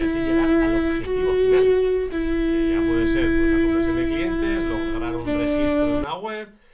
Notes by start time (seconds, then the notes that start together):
0.00 E4
1.04 F#4
2.11 E4
5.25 D4